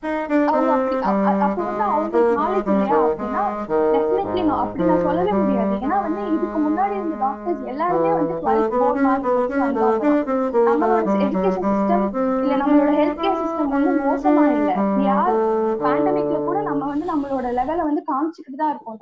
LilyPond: \new Staff \with { instrumentName = "bassoon" } { \time 4/4 \tempo 4 = 114 dis'8 d'8 c'4 g4 gis4 | ais8 gis8 g8 dis8 gis4 dis4 | gis,4 f4 g4 gis4~ | gis2. e4 |
a8 b8 cis'8 b8 cis'8 a8 d'8 c'8 | ais8 a8 g8 fis8 g4 c'4 | d'4 e'4 cis'4 d'4 | g4 a4 d2 | }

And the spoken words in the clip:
அவங்க அப்படி அப்போ வந்து அவங்களுக்கு நாலேஜ் இல்லையா அப்படின்னா டெஃபினெட்லி நோ அப்படி நான் சொல்லவே முடியாது. ஏன்னா வந்து இதுக்கு முன்னாடி இருந்த டாக்டர்ஸ் எல்லாருமே வந்து டுவெல்த் போர்ட் மார்க்ஸ் வச்சு வந்தவங்க தான். நம்மளோட எஜுகேஷன் சிஸ்டம் இல்ல நம்மளோட ஹெல்த் கேர் சிஸ்டம் ஒன்றும் மோசமா இல்லை. யார் பேண்டமிக்ல கூட நம்ம வந்து நம்மளோட லெவலை வந்து காமிச்சுக்கிட்டு தான் இருக்கோம்.